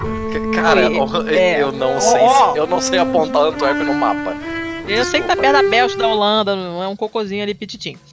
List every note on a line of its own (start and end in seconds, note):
0.02 1.78 A3
1.78 2.65 B3
2.65 3.53 C4
3.53 4.41 D4
4.41 4.85 E4
4.86 5.31 F4
5.31 6.18 G4